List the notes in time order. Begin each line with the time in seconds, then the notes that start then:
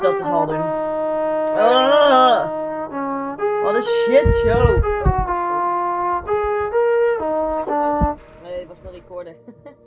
0.00 G4
0.23 D4
0.50 D#4
2.90 C#4
3.38 G#4
3.85 A#4
4.82 G#4
5.04 F#4
5.26 F4
6.27 G#4
6.72 A#4
7.19 D#4
7.68 D4